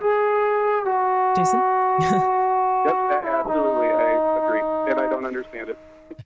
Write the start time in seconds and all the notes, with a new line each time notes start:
0.00 G#4
0.85 F#4
3.23 E4
3.47 D#4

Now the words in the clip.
Jason? Yes, absolutely. I agree, and I don't understand it.